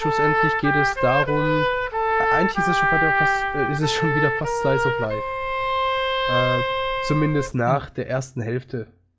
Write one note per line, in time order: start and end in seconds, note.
0.00 0.63 A4
0.63 0.95 G4
0.96 1.26 C5
1.26 1.90 B4
1.91 2.54 A4
2.54 3.81 G4
3.81 4.42 A4
4.42 5.06 A#4
5.09 7.48 C5